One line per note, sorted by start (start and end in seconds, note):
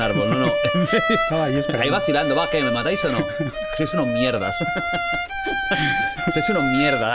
0.00 0.87 D5
0.87 1.30 E5
1.30 3.51 D5
3.53 4.40 D#5
4.40 5.28 F5
5.29 6.16 G5
6.16 7.04 F5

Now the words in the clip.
árbol, no, no. Estaba ahí esperando. Ahí vacilando, va, ¿qué? ¿Me matáis o no? Que sois unos mierdas. sois unos mierdas,